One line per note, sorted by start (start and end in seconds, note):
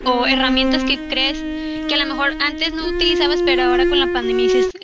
0.04 0.93 C4
0.93 2.80 D#4
2.81 4.21 F4
4.21 4.68 F#4